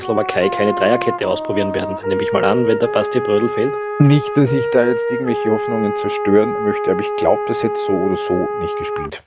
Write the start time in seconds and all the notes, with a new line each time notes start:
0.00 F#4
0.40 F4
1.21 D#4
2.02 A#4
2.82 G#4
4.45 A#4
5.24 G#4